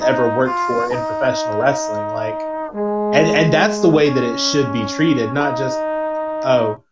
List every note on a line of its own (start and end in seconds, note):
0.00 0.45 D#4
0.45 0.90 F4
0.92 2.72 D#4
2.72 4.04 G#3
4.04 5.39 C#4
5.42 6.77 D#4